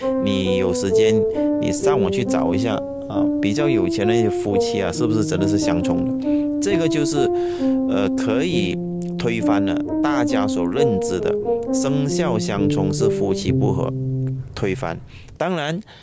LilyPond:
\new Staff \with { instrumentName = "tuba" } { \time 4/4 \tempo 4 = 134 c'4 b4 a4 d'4 | g4 c'4 cis'4 d'4 | e'4 f'4 ais4 dis4 | dis'8 d'8 c'4 d'4 e'4 |
f'4 c'2 f4~ | f4 d'4 dis'8 d'8 c'4 | ais4 gis8 ais8 c'4 f4 | d4 g4 c2 | }